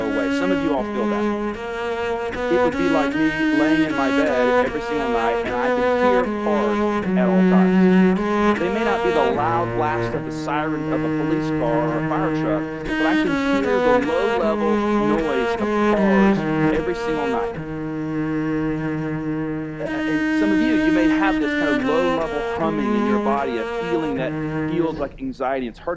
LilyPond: \new Staff \with { instrumentName = "cello" } { \time 4/4 \tempo 4 = 77 cis'4 gis4 ais4 b8 cis'8 | dis'4 cis'8 b8 ais4 b4 | gis4 fis4. gis8 ais4 | ais,4 dis2.~ |
dis8 dis'8 cis'8 b8 ais8 gis4 ais8 | gis8 g8 dis8 ais4 dis4.~ | dis4. dis'2 d'8 | c'8 ais8 gis4 ais4 dis4 | }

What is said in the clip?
away. Some of you all feel that. It would be like me laying in my bed every single night, and I can hear cars at all times. They may not be the loud blast of the sirens of a police car or a fire truck, but I can hear the low level noise of cars every single night. Uh, and some of you, you may have this kind of low level humming in your body, a feeling that feels like anxiety. It's hard